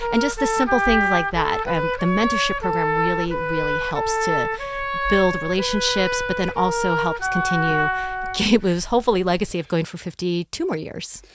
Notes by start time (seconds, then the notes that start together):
0.00 A#4
0.37 A4
0.66 G4
1.34 A4
1.66 B4
1.98 C#5
2.61 A4
3.29 B4
3.94 A4
4.58 C#5
5.57 B4
6.55 A#4
7.19 F#4